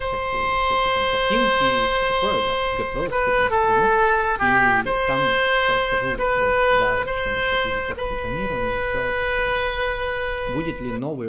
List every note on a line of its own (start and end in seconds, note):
0.00 3.09 C5
3.10 3.50 B4
3.50 4.38 A4
4.38 4.82 G4
4.85 6.18 C5
6.18 7.05 B4
7.05 7.94 C5
7.97 10.99 B4